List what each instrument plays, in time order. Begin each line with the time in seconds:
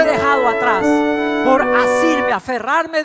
0.00 tuba C#4, trombone E4, horn A4, trumpet E5
0.79 trombone D4, tuba D4, trumpet F#5
1.17 trombone E4
1.57 tuba B3, trombone F#4, horn B4, trumpet D5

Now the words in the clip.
he dejado atrás por asirme, aferrarme